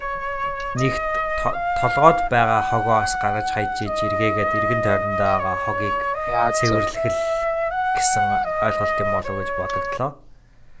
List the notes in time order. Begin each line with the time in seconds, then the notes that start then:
0.00 C#5
0.76 D#5
1.52 F5
2.31 F#5
3.85 D#5
5.38 C#5
6.14 D#5
6.93 E5
7.70 F#5
8.44 D#5
9.23 C#5